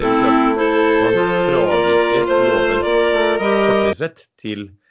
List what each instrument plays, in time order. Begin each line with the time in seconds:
0.00 bassoon A3, clarinet C4 A4, violin E4
0.55 clarinet E4 C5, violin A4
1.13 bassoon F3, clarinet F4
1.66 bassoon A#3, violin A#4, clarinet D5
2.26 bassoon A3, violin C5, clarinet C5
2.81 bassoon A#3, violin A#4, clarinet D5
3.12 bassoon A3
3.37 bassoon G3, clarinet G4 D#5